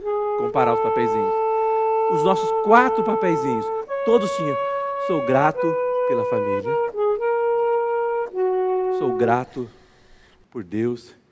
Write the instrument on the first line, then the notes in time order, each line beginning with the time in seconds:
saxophone
0.00 G#4
0.51 A4
3.86 C#5
5.54 B4
6.62 A#4
6.93 G#4
7.17 A#4
8.31 F#4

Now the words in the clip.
comparar os papeizinhos. Os nossos quatro papeizinhos, todos tinham, sou grato pela família, sou grato por Deus